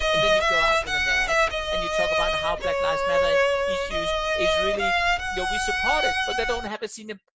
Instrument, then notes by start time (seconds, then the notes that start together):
violin
0.00 D#5
0.40 E5
0.86 F#5
1.27 E5
1.50 D#5
2.61 C#5
3.90 D#5
4.78 F5
5.18 F#5